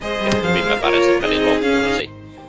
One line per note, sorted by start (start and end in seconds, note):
0.01 0.20 G#3
0.01 0.82 G#4
0.01 0.80 C5
0.01 0.41 D#5
0.20 0.40 G3
0.41 0.61 F3
0.41 0.82 F5
0.61 0.79 G#3
0.79 1.19 A#3
0.79 1.23 F4
0.79 1.20 A#4
0.79 1.20 C#5
1.20 1.62 C4
1.20 1.63 D#4
1.20 2.00 G#4
1.20 1.60 D#5
1.61 2.00 C#4
1.61 1.83 C#4
1.61 2.00 F5
1.83 2.00 D#4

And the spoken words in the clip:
ja hyvin mä pärjäsin pelin loppuun asti.